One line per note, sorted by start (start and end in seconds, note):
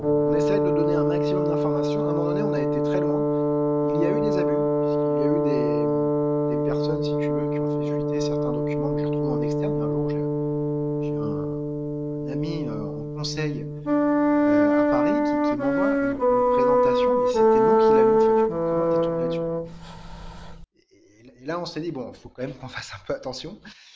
0.00 13.84 D3
13.84 15.57 D4
15.57 16.15 C#4
16.18 17.33 B3
17.33 18.48 A3
18.48 19.63 E3